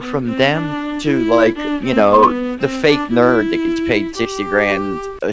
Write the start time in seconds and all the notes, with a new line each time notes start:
0.00 B3
0.27 C4
0.51 D4
1.05 E4
1.55 D4
1.82 C4
2.06 B3
2.58 C4
2.86 D4
3.09 E4
4.14 G4